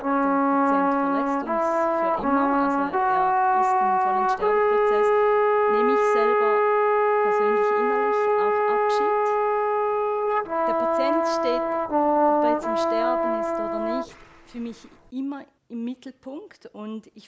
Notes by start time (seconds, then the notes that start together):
0.00 C#4
1.45 E4
2.22 C#4
2.92 F#4
4.41 G#4
10.45 E4
11.89 D4
12.62 E4